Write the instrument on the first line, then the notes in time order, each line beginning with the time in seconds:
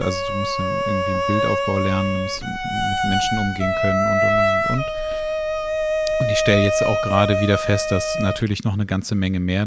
violin
0.00 C#5
2.41 F#5
3.59 E5
4.77 D#5